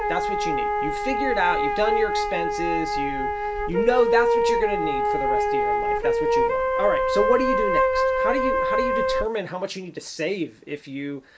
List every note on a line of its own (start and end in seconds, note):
0.00 3.69 G#4
3.73 4.61 A#4
4.61 5.99 G#4
6.02 6.48 A#4
6.48 9.25 C5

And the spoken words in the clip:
That's what you need. You've figured out, you've done your expenses, you you know that's what you're going to need for the rest of your life. That's what you want. All right. So what do you do next? How do you how do you determine how much you need to save if you